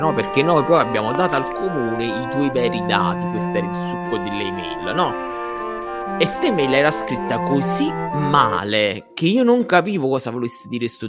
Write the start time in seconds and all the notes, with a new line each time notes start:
0.00 G3 G4 D5 A#5
0.30 A3
0.50 A#3
0.80 C4
1.01 D4 F4 A5
1.29 C4
1.50 A#3 G5
2.01 C4 E4 C5
2.54 F3 F4 A5
4.06 F4
4.53 E4
4.81 D4 D5
5.05 C4
5.30 A#3
5.58 A3
5.82 A#3 G5
6.05 G3
6.31 C4 E4 C5
6.55 A#3 D4
6.83 A3 E4
7.07 G3 F4 A5
7.22 A#4
7.35 F3 C5
7.58 G4 D5 G5
7.84 E3 E5 A5
8.09 F#3 A4 D5
8.33 D3 C5